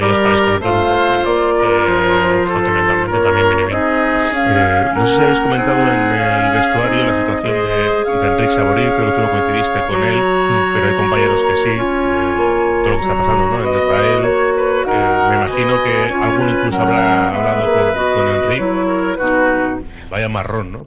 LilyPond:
<<
  \new Staff \with { instrumentName = "flute" } { \time 4/4 \tempo 4 = 97 d''4 f''4 d''4 c''4~ | c''4 cis''4 dis''4 f''4 | fis''2 f''4 dis''4~ | dis''4 f''2. |
ais''2. gis''4~ | gis''4 ais''4 dis''4 cis''4 | fis''4 gis''2 fis''4 | e''4 dis''4 cis''4 b'4 | }
  \new Staff \with { instrumentName = "oboe" } { \time 4/4 ais'4 c''4. ais'4. | a'4 ais'4 gis'2 | ais'4 gis'2. | c''4 cis''2.~ |
cis''1~ | cis''2 dis''4 cis''8 b'8 | ais'4 dis''4 cis''8 b'8 ais'4 | b'2~ b'8 ais'8 fis'4 | }
  \new Staff \with { instrumentName = "clarinet" } { \time 4/4 g'4 f'2.~ | f'2 dis'4 cis'4~ | cis'4 dis'4 cis'4 dis'4 | gis'1 |
fis'2. f'4~ | f'4 fis'2.~ | fis'2 f'4 cis'4 | b8 gis'8 fis'4 e'4 dis'4 | }
  \new Staff \with { instrumentName = "bassoon" } { \time 4/4 g4 a4 ais4 f4~ | f4 ais4 c'4 cis'4 | ais4 c'4 cis'4 c'4 | gis4 cis'2 cis4 |
fis2 ais4 cis'4 | ais4 fis4 b4 ais4 | dis'4 b4 cis'4 fis4 | gis8 ais8 b4 fis4 b,4 | }
>>